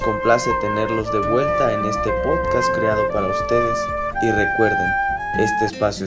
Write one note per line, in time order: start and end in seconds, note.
0.00 1.03 C5
1.04 2.07 D5
2.07 3.09 C5
3.09 4.12 D5
4.14 5.17 G5
5.17 5.68 G#5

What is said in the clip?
complace tenerlos de vuelta en este podcast creado para ustedes y recuerden, este espacio